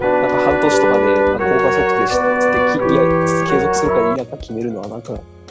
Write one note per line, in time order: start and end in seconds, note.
0.00 0.68 B3
0.00 1.39 D4
0.00 0.69 F#4
0.00 1.38 B4
0.69 1.39 G3
0.69 1.37 B4
1.37 2.11 F#3
1.37 2.78 F#4
1.37 2.07 A#4
1.37 2.08 C#5
2.09 2.80 B3
2.09 3.48 B4
2.09 2.78 D5
2.78 3.48 E3
2.78 3.48 G4
2.78 4.16 C#5
3.48 4.16 F#3
3.48 3.83 F#4
3.48 4.16 A#4
3.86 4.16 E4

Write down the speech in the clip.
なんか半年とかでなんか効果測定してきいや継続するか否か決めるのはなんか